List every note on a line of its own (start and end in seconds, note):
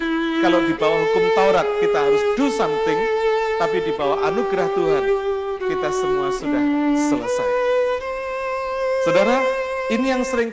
0.00 0.79 E4
0.79 1.59 A4
1.60 2.39 G#4
2.39 3.99 A4
4.01 5.60 G4
5.60 6.40 F#4
6.43 7.21 D4
7.21 8.00 B4
8.00 10.40 C5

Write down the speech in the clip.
kalau di bawah hukum Taurat kita harus do something, tapi di bawah anugerah Tuhan kita semua sudah selesai. Saudara, ini yang sering